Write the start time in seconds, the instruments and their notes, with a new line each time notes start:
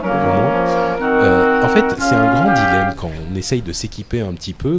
0.00 bassoon F#3, clarinet A#3, oboe C#4, flute A#4
0.51 bassoon F3
0.99 bassoon D#3, clarinet C4, oboe F#4
1.95 bassoon C#3, clarinet C#4, oboe F4, flute F5
2.46 oboe G4